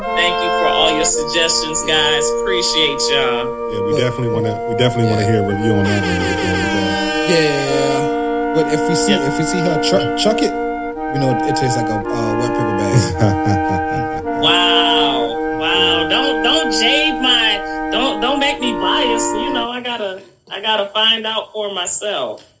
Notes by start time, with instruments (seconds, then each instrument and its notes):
0.00 bassoon A3, clarinet F4, oboe C5, flute F5
1.11 bassoon A#3, oboe A#4, flute D5
4.41 flute F5
5.45 bassoon D#3, clarinet D#4, flute G5
6.03 bassoon F3
6.59 bassoon G3
7.12 bassoon D#3
7.65 bassoon A#3, clarinet D4, flute F5
10.93 bassoon D#4, clarinet D#4, flute G5
12.02 bassoon D4, clarinet F4, flute G#5
13.10 clarinet D#4, bassoon D#4, flute G5
14.22 bassoon A#3, clarinet D4, flute F5
15.27 bassoon D#3, clarinet D#4, flute G5
17.47 bassoon D#4
18.02 flute G#5
18.57 bassoon D4, clarinet F4, flute A#5